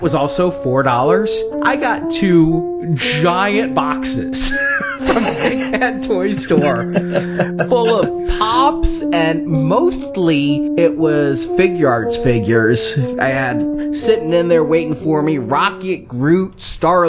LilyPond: \new Staff \with { instrumentName = "tuba" } { \time 4/4 \tempo 4 = 120 cis'2 a4 d'4 | e'4 f'4 b4 c'4~ | c'4 cis'4 c'8 ais8 c'4~ | c'4 f2. |
f'4 e'4 d'4 c'4 | cis'4 d'4 e'4 f'4 | ais4 a4 b8 cis'8 d'4 | ais4 b4 fis2 | }